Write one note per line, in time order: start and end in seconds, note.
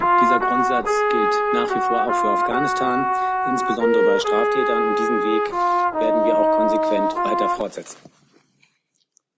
0.00 0.40 F4
0.40 0.83 F#4
0.85 1.69 G#4
1.69 2.08 F#4
2.08 2.50 F4
2.52 3.79 F#4
3.79 4.21 A#4
4.23 5.50 G#4
5.50 5.93 F4
5.93 7.14 D#4
7.14 7.57 F4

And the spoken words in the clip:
Dieser Grundsatz gilt nach wie vor auch für Afghanistan, insbesondere bei Straftätern, und diesen Weg werden wir auch konsequent weiter fortsetzen.